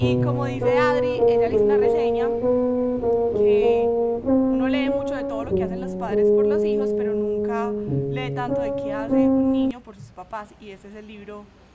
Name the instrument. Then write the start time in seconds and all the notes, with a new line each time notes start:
tuba
0.00 B2
0.61 B3
1.18 A#3
1.52 G#3
1.81 A#3
2.41 B3
3.02 A#3
3.33 G#3
3.61 A#3
4.25 C4
4.85 C#4
5.50 F#3
6.09 G#3
7.87 C#3
8.47 C#4
9.09 C4